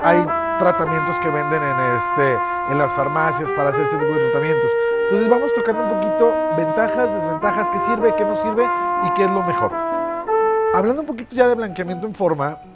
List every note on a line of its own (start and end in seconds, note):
0.00 0.27 D4
0.27 0.84 E4
0.86 3.43 F4
3.43 3.72 G4
3.72 3.99 G#4
3.99 5.71 A#4
5.71 7.41 D#4
7.41 7.98 F4
7.99 8.56 D#4
8.57 9.70 F4
9.70 10.27 E4
10.27 10.84 A4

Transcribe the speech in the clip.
Hay tratamientos que venden en, este, en las farmacias para hacer este tipo de tratamientos. Entonces vamos tocando un poquito ventajas, desventajas, qué sirve, qué no sirve y qué es lo mejor. Hablando un poquito ya de blanqueamiento en forma,